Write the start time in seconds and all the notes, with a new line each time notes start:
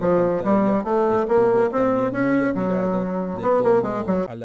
0.00 F3
0.44 G3
0.83 A3
1.27 A#3
1.71 C4
2.12 C#4
2.54 F#3
3.41 B3
3.63 A#3
3.82 G#3
4.06 F#3